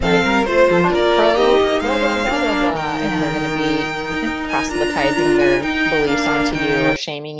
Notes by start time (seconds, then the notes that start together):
0.00 F3 C4 A4 F5
0.24 G3 A#4
0.44 A3 F4 C5
0.69 F3 A4
0.80 C5
0.90 A#3 A#4 D5
1.34 C4 D#4 G4 D#5
1.60 A#3
1.80 G#3 C5 F5
2.29 A#3 D4 A#4
2.74 D#3 D#4 G5
4.12 D#4
4.48 G#5
4.69 D4 F4 A#5
4.95 D#4
5.15 F4
5.39 G#5
5.60 D#4 G5
6.05 A#3 D4 F5
6.54 D#3 D#4 G5